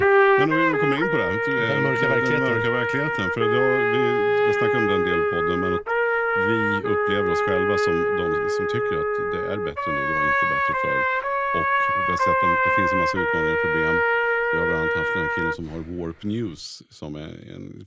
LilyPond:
\new Staff \with { instrumentName = "trumpet" } { \time 4/4 \tempo 4 = 123 g'4 c''8 gis'8 ais'2~ | ais'2. gis'4~ | gis'1 | ais'2 gis'2~ |
gis'1 | cis''2 c''4 cis''4~ | cis''4 c''2 ais'4~ | ais'1 | }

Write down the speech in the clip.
Men om vi då kommer in på det här. Den mörka verkligheten. Den mörka verkligheten. För idag, vi, vi snackar om den delen i podden, men att vi upplever oss själva som de som tycker att det är bättre nu, det var inte bättre förr. Och vi har sett att det finns en massa utmaningar och problem. Vi har bland annat haft den här killen som har Warp News, som är en